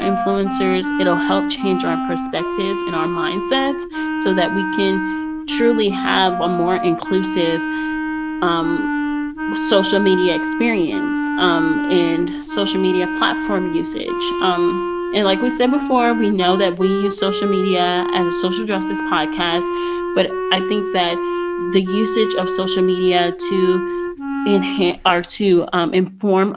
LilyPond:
\new Staff \with { instrumentName = "clarinet" } { \time 4/4 \tempo 4 = 77 ais8 c'8 d'4 c'4 f'4~ | f'4 dis'2 d'8 c'8 | ais4 dis'2 d'4 | dis'2 d'2 |
dis'2 f'4. dis'8 | cis'8 dis'8 f'8 g'8 gis'4 f'4 | dis'4 f'4 fis'4 f'4 | fis'2 f'4 cis'4 | }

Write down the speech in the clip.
influencers, it'll help change our perspectives and our mindsets so that we can truly have a more inclusive um, social media experience um, and social media platform usage. Um, and like we said before, we know that we use social media as a social justice podcast, but I think that the usage of social media to enhance or to um, inform